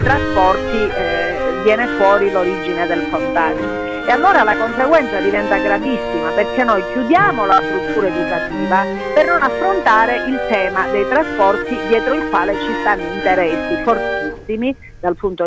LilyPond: <<
  \new Staff \with { instrumentName = "oboe" } { \time 4/4 \tempo 4 = 134 dis''4. f''8 g''4 dis''4 | f''4 g''2. | f''2. g''4 | a''4 ais''2. |
g''2 gis''4 ais''4 | c'''4 ais''4 gis''4 g''4 | dis''4 f''4 g''4. gis''8 | ais''4 g''4 gis''4 g''4 | }
  \new Staff \with { instrumentName = "horn" } { \time 4/4 c''2 d''4 c''4 | ais'2. c''4~ | c''4 ais'2. | c''4 d''2. |
ais'2 dis''4 cis''4 | c''4 d''4 dis''4 d''4 | c''4 ais'2.~ | ais'2 dis''4 d''4 | }
  \new Staff \with { instrumentName = "cello" } { \time 4/4 dis'4 gis'4 g'2 | f'4 dis'2.~ | dis'4 d'8 dis'8 f'8 d'8 dis'4~ | dis'4 f'2. |
dis'2~ dis'8 f'8 g'4~ | g'4 f'2 g'4~ | g'4 f'4 dis'2 | f'4 dis'2 g'4 | }
  \new Staff \with { instrumentName = "double bass" } { \time 4/4 gis4 c'4 b4 c'4 | d'4 dis'4. d'8 c'8 ais8 | gis4 ais8 c'8 d'8 ais8 dis'8 d'8 | c'4 ais2. |
dis4 dis'8 d'8 c'4 g4 | gis4 ais4 c'4 b4 | c'4 d'4 dis'2 | d'4 dis'8 d'8 c'4 ais4 | }
>>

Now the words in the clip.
trasporti, eh, viene fuori l'origine del contagio. E allora la conseguenza diventa gravissima perché noi chiudiamo la struttura educativa per non affrontare il tema dei trasporti dietro il quale ci stanno interessi fortissimi dal punto